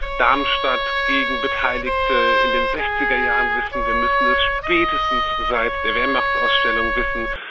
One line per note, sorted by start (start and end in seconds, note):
0.01 1.85 C#5
1.85 2.77 C5
2.77 3.69 G#4
3.71 4.62 C#5
4.62 5.54 D#5
5.54 7.36 C#5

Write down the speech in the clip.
Darmstadt gegen Beteiligte in den 60er Jahren wissen. Wir müssen es spätestens seit der Wehrmachtsausstellung wissen